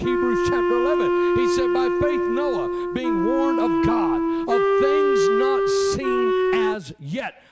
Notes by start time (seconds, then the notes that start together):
0.00 F4
3.00 E4
4.47 G4
6.00 F#4